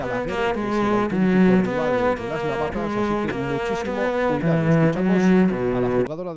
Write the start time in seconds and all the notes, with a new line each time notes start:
0.01 B3
0.28 A#3
0.54 G#3
1.10 F#3
1.65 B3
2.17 A#3
2.73 G#3
3.30 A#3
3.85 B3
4.41 E3
4.94 F#3
5.51 B2